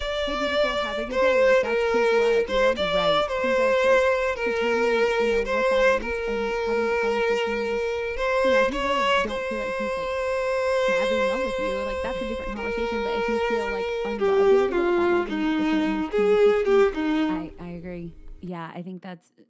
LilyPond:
\new Staff \with { instrumentName = "violin" } { \time 4/4 \tempo 4 = 110 d''2 c''4 ais'4~ | ais'8 c''8 d''4 c''2 | ais'2 c''4 ais'4~ | ais'2. c''4 |
cis''4 c''2.~ | c''2. ais'4~ | ais'2 g'4 f'4 | dis'4. gis'4 g'8 dis'4 | }